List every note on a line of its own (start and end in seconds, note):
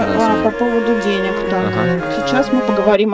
0.00 0.50 C4
0.00 0.45 D#4
0.00 0.50 A4
0.00 0.49 D#5
0.45 1.24 A#3
0.45 1.43 F4
0.45 1.73 A#4
0.51 1.98 C#5
1.25 1.47 G#3
1.47 1.71 F#3
1.47 1.97 F#4
1.74 1.99 F3
1.74 1.99 C5
1.97 2.21 D#3
1.97 2.95 G#4
1.97 2.45 C#5
1.97 2.46 F5
2.21 2.43 C#3
2.43 2.92 G#3
2.43 2.94 C5
2.43 2.95 D#5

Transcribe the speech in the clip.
а, финансовые? по поводу денег. Так, Ага. сейчас мы поговорим